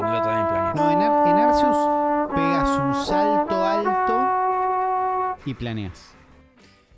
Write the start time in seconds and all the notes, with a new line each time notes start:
0.00 E4
0.75 D4
2.30 C#4
3.08 D4
3.46 E4
3.84 F#4